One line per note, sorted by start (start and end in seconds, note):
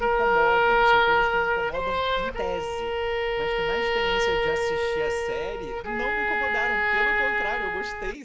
0.00 1.72 A#4
1.72 2.31 C5
2.34 5.84 A#4
5.84 8.14 G#4